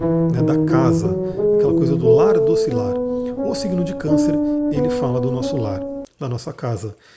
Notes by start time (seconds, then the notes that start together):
0.00 E3
0.36 D#3
0.68 E3
1.02 F#3
1.37 G#3
1.67 E3
2.02 A3
2.70 B3
3.36 C#4
4.07 D4
4.74 B3
5.40 C#4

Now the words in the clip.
né, da casa, aquela coisa do lar docilar. O signo de Câncer, ele fala do nosso lar, da nossa casa,